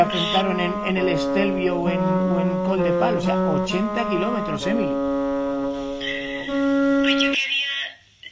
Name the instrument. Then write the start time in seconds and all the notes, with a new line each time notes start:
bassoon
0.00 G#3
0.94 C#3
1.84 F#3
2.76 F3
3.22 F#3
3.69 G#3
4.59 C#3
6.46 C#4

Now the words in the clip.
afrontaron en, en el Estelvio o en, o Col de Pal, o sea, 80 kilómetros, Emily. Pues yo quería,